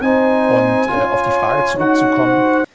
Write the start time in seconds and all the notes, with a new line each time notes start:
0.00 C4 D#4 C5 G#5
0.87 C#4 F4 C#5
1.76 D#4 F#4 F#5
2.23 C5